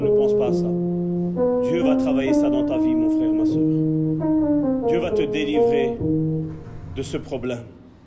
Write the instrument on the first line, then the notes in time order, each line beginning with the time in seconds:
tuba
0.00 G#3
0.45 F3
1.36 B3
1.80 C4
2.26 D4
2.70 D#4
3.51 D#3
4.20 D#4
4.41 D4
4.62 C4
4.82 A#3
5.10 G#3
5.53 A#3
6.00 D#3